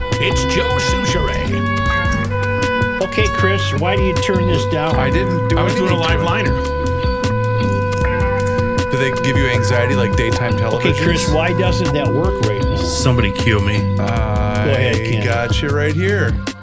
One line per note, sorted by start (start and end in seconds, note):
0.00 1.50 B4
1.50 2.26 C#5
2.29 3.02 B4
3.02 3.78 C#5
3.82 15.94 B4